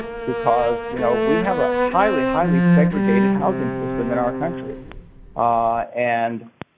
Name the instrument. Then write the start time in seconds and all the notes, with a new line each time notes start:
cello
0.00 A#3
0.98 A3
1.45 B3
1.91 C4
2.42 F3
2.93 G3
3.38 C3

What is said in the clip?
because you know we have a highly highly segregated housing system in our country, uh, and